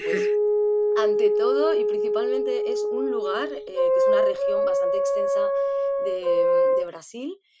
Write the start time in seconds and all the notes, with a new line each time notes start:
0.00 G#4
3.74 C5
4.35 C#5
6.22 C5